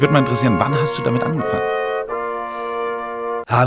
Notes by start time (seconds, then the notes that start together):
0.00 C#4 F4 G#4 C#5
0.68 A#3 A#4
1.36 A3 F#4 C5 D#5
2.07 A#3 F4 A#4 D5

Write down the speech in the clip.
würde mal interessieren, wann hast du damit angefangen? Ja,